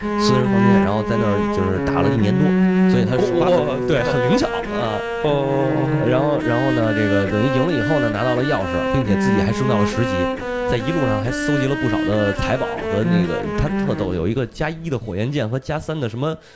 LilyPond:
\new Staff \with { instrumentName = "cello" } { \time 4/4 \tempo 4 = 136 gis4 g4 gis2 | cis4 fis2 b,4~ | b,4 b4 ais8 gis8 ais4 | dis2~ dis8 dis'4 d'8~ |
d'8 c'4 d'4 dis'8 d'8 c'8~ | c'8 g4 gis4 c'4 b8~ | b8 c'4 d'4 dis'4 d'8 | c'8 ais8 a8 f8 ais8 gis8 g8 dis8 | }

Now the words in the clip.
私人房间，然后在那儿就是打了一年多，所以他手法对很灵巧啊。哦，然后然后呢，这个等于赢了以后呢，拿到了钥匙，并且自己还升到了十级。在一路上还搜集了不少的财宝和那个他特逗，有一个加一的火焰剑和加三的什么